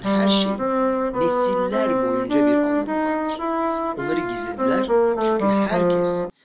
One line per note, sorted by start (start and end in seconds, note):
0.03 0.57 G3
0.57 1.12 C4
1.12 1.70 B3
1.70 2.27 C4
2.28 2.85 D4
2.86 3.38 D#4
3.38 3.95 E4
3.97 4.55 F4
4.57 4.86 C4
4.87 5.15 A#3
5.15 5.39 A3
5.39 5.68 G3
5.70 6.27 F3